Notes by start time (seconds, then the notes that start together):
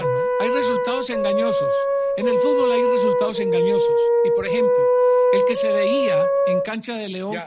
0.00 B4
1.10 C#5
2.20 B4
3.33 A#4
4.44 B4
5.54 C#5